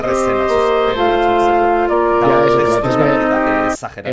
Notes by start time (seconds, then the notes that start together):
0.00 C4 G4 C5 D#5
0.48 A#3
0.94 A3 F4 F5
1.88 A#3 A#4 D5
2.81 C4 D#4 A4 D#5
3.31 G4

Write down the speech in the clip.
errezena eh, itzultzeko. Da, Ja, ez, eta testu kantitate exageratu.